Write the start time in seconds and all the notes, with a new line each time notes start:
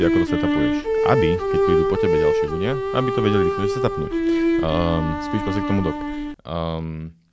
0.00 E4
0.27 D4
0.84 A4
1.38 G4
1.93 A4
2.47 G4
4.11 E4
4.70 D4